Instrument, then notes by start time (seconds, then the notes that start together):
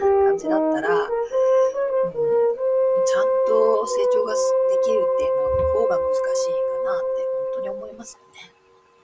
horn
0.00 G4
0.43 D#4
0.83 G#4
1.08 A#4
1.30 C5
1.73 C#5
1.89 C5
2.14 A#4
2.57 C5
3.86 B4
4.29 C5